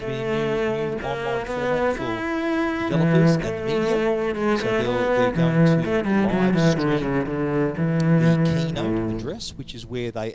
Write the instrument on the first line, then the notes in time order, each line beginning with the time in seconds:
cello
0.00 A3
1.01 A#3
1.46 B3
1.97 E4
2.91 E3
3.43 A3
4.35 G#3
4.61 A3
4.85 B3
5.35 E3
5.85 A3
6.04 G3
6.31 F#3
6.54 E3
6.77 D3
7.01 C#3
7.26 D3
7.77 E3
8.74 A2